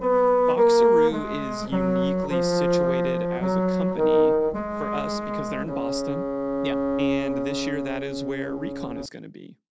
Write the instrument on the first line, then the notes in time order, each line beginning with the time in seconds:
bassoon
0.00 B3
0.56 A#3
1.11 G#3
1.71 F#3
2.28 F3
3.40 F#3
3.96 D#3
4.52 G#3
5.66 C#3